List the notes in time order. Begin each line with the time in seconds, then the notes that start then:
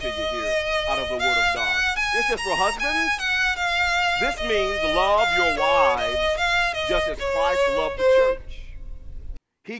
0.00 D#5
1.19 F5
1.56 F#5
1.96 G#5
2.37 A#5
2.79 G#5
3.19 F#5
3.55 F5
4.37 D#5
5.17 F5
5.56 C#5
5.97 D#5
6.37 F5
6.73 D#5
7.19 C#5
7.97 C5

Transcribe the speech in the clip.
to you here out of the Word of God. It says, For husbands, this means love your wives just as Christ loved the church. He